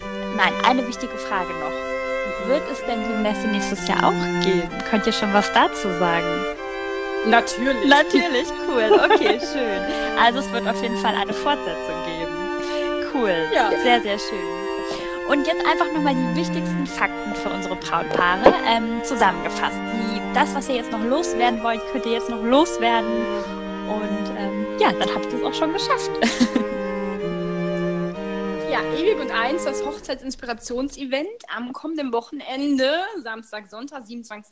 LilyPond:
<<
  \new Staff \with { instrumentName = "violin" } { \time 4/4 \tempo 4 = 64 d''4 e''2 f''8 g''8 | a''4 g''4 f''4 g''4 | a''2 g''4 ais''4 | a''2 g''4 ais''4 |
a''2 f''4 g''4 | f''2 dis''2 | d''4 dis''4 c''4 ais'4 | c''4 d''4 dis''4 c''4 | }
  \new Staff \with { instrumentName = "violin" } { \time 4/4 b'4 c''2. | f''4 e''4 d''4 c''4~ | c''4 d''2. | dis''4 d''4 ais'4 c''4~ |
c''2 ais'2~ | ais'2~ ais'8 a'8 ais'4~ | ais'2~ ais'8 gis'4 g'8 | gis'2 ais'4. gis'8 | }
  \new Staff \with { instrumentName = "viola" } { \time 4/4 g'2. c'4 | f'4 ais'4 a'4 g'4 | f'2 d'4 g'4~ | g'4 f'4 dis'8 f'8 g'4 |
f'4 dis'4 d'4 dis'4 | d'2 dis'8 f'8 g'4 | f'4 dis'2.~ | dis'4 f'4 dis'2 | }
  \new Staff \with { instrumentName = "cello" } { \time 4/4 g4 c'4. ais8 a8 g8 | f4 c'4 d'4 e'4 | f'4 d'4 ais8 a8 g4 | c'4 d'4 dis'4 e'4 |
f'4 f4 ais4 dis8 c'8 | ais8 gis8 g4 c'4 ais4~ | ais8 gis8 g4 gis4 dis4 | gis8 g8 f4 g8 dis8 gis4 | }
>>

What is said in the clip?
nein, eine wichtige Frage noch. Mhm. Wird es denn die Messe nächstes Jahr auch geben? Könnt ihr schon was dazu sagen? Natürlich. Natürlich, cool. Okay, schön. Also es wird auf jeden Fall eine Fortsetzung geben. Cool. Ja. Sehr, sehr schön. Und jetzt einfach nochmal die wichtigsten Fakten für unsere Brautpaare ähm, zusammengefasst. Die, das, was ihr jetzt noch loswerden wollt, könnt ihr jetzt noch loswerden. Und ähm, ja, dann habt ihr es auch schon geschafft. Ja, Ewig und Eins, das Hochzeitsinspirationsevent am kommenden Wochenende, Samstag, Sonntag, 27.